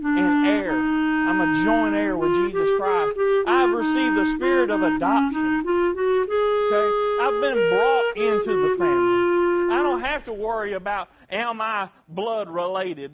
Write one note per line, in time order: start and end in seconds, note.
0.00 0.62 D4
0.65 2.18 D#4
2.18 2.49 F4
2.51 2.81 G4
2.81 3.12 G#4
3.15 3.45 G4
3.45 3.75 F4
3.75 4.38 D#4
4.39 4.67 F4
4.67 4.98 D#4
5.00 5.30 C#4
5.30 5.62 D#4
5.63 5.94 F4
5.94 6.25 F#4
6.27 7.51 G#4
7.51 8.13 A#4
8.15 8.44 G#4
8.44 8.76 F#4
8.77 10.02 F4